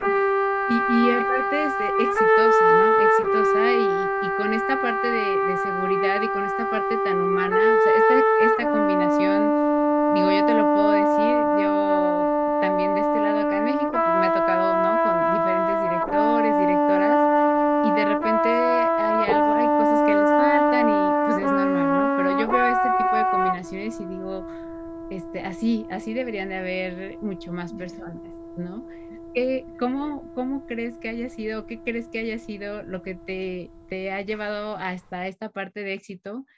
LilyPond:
\new Staff \with { instrumentName = "trombone" } { \time 4/4 \tempo 4 = 56 g'2 a'4 g'4~ | g'2. a'4 | d'1~ | d'4 e'2 d'4~ |
d'4 e'4 d'2 | cis'4 fis'4 e'2~ | e'1~ | e'1 | }